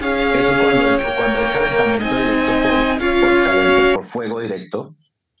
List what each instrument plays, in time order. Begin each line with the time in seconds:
0.00 cello C#4, viola G#4, violin C#5 F5
0.98 cello A#3, viola A#4, violin G5
1.99 cello C4, viola D#4, violin D#5 G#5
2.98 cello C#4, viola F4, violin C#5 F5
3.49 viola F#4